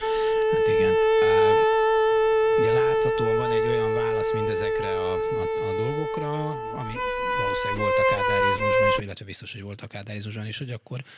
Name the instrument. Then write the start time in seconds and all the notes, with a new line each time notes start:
violin
0.00 A4
6.95 B4
7.77 C5
8.17 B4
8.58 C5